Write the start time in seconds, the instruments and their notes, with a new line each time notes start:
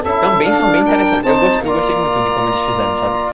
0.00 tuba C#4, trombone E4, saxophone A4, oboe E5
0.44 trombone D4, tuba D4, oboe F5
0.85 saxophone A#4, oboe G5
1.22 tuba C4, trombone D#4, saxophone C5, oboe A5
1.60 tuba A#3, trombone F4, oboe A#5
1.67 saxophone D5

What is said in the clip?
também são bem interessantes. Eu, gost, eu gostei muito de como eles fizeram, sabe?